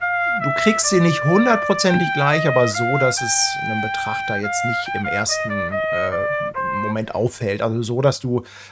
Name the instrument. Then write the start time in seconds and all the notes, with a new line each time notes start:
trumpet
0.00 F5
0.40 E5
0.83 D5
1.89 G5
2.30 D#5
2.73 F5
3.16 G5
4.43 F5
4.85 G5
5.04 F5
5.28 D#5
5.49 D5
5.71 D#5
6.11 D5
6.55 C5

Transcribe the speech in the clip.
du kriegst sie nicht hundertprozentig gleich, aber so, dass es einem Betrachter jetzt nicht im ersten äh, Moment auffällt. Also so, dass du